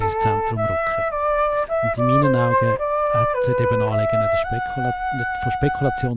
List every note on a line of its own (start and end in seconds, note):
0.00 0.55 A4
0.56 1.10 E5
1.10 1.66 D5
1.68 1.96 E5
1.97 2.22 D5
2.22 2.78 C5
2.78 3.34 D5
3.34 3.89 B4
3.90 4.43 E5
4.43 6.10 F#5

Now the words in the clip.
ins Zentrum rücken. Und in meinen Augen hat, sollte eben Anlegen nicht, Spekula nicht von Spekulation